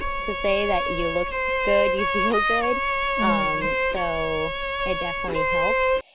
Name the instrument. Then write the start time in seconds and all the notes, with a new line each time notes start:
viola
0.00 C#5
1.32 C5
1.98 C#5
2.32 D#5
2.61 C#5
3.61 C5
3.95 C#5
5.34 C5